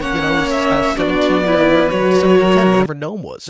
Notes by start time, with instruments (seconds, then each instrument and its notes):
0.00 cello A#3, viola C#4, violin C#5 F#5
0.51 violin E5
0.96 cello B3, viola D4, violin F#4 D5
1.45 viola E4, violin B4
1.89 cello F#3, viola F#4, violin C#5
2.38 violin A#4